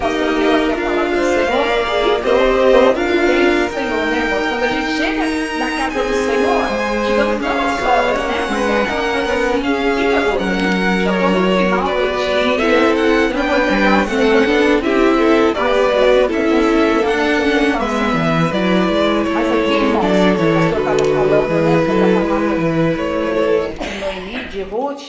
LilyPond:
<<
  \new Staff \with { instrumentName = "violin" } { \time 4/4 \tempo 4 = 81 dis''4 f''2 dis''4 | f''4 g''2 ais''4 | gis''2 f''4 fis''4~ | fis''4 f''4 fis''4 cis''4 |
d''4 e''8 fis''8 g''4 fis''4 | e''4 d''4 e''4 fis''4 | e''4 d''4 cis''4 d''8 cis''8 | b'2. cis''4 | }
  \new Staff \with { instrumentName = "violin" } { \time 4/4 ais'4. c''8 d''4 c''4 | ais'1 | gis'4 c''4 cis''4. b'8 | ais'4 gis'4 ais'2 |
b'4 a'4 b'4 a'4 | g'8 a'8 b'4 a'2 | b'2 a'2~ | a'4 gis'8 a'8 b'4. a'8 | }
  \new Staff \with { instrumentName = "viola" } { \time 4/4 g'4 f'4 ais'8 gis'8 g'4 | f'4 dis'2.~ | dis'4 gis'2 cis'4~ | cis'2. fis'4~ |
fis'4 e'4 d'4 c'8 d'8 | e'4 g'8 fis'8 e'4 d'8 cis'8 | b4 e'2 d'8 e'8 | fis'4 e'2. | }
  \new Staff \with { instrumentName = "cello" } { \time 4/4 dis'4 d'4 ais4 c'4 | d'4 dis'2. | c'4 gis4 cis'8 b8 ais8 gis8 | ais8 b8 cis'4 fis2 |
b4 c'4 b8 g8 a8 b8 | c'4 b4 cis'4 d'4 | gis8 e8 fis8 gis8 a8 gis8 fis8 e8 | d4 e8 fis8 gis8 e8 a4 | }
>>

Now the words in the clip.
pastor leu aqui a palavra do Senhor, e pouco, pouco para o reino do Senhor, né, irmãos? Quando a gente chega na casa do Senhor, digamos, não as sobras, né, mas é aquela coisa assim, pinga-gota, né? Já estou no final do dia, então eu vou entregar ao Senhor aquilo que, ai, Senhor, aquilo que eu consegui realmente ofertar ao Senhor. Mas aqui, irmãos, o pastor estava falando, né, sobre a palavra é, de Noemi, de Ruth,